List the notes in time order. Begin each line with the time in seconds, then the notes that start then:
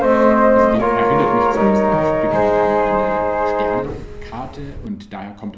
0.00 A3 C4 C5 D#5
0.78 A#3 F4 A#4 C#5
1.15 G#3
1.56 G3 D#4
1.92 D#3
2.30 G#3 G#4 C5